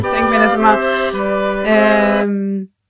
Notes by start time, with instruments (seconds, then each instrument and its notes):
0.00 bassoon B3, clarinet G4, oboe D5, flute G5
0.33 flute F5
0.57 bassoon C4, oboe C5, flute E5
1.12 bassoon G3, oboe B4, flute D5
1.69 bassoon C4, oboe C5, flute E5
1.97 oboe B4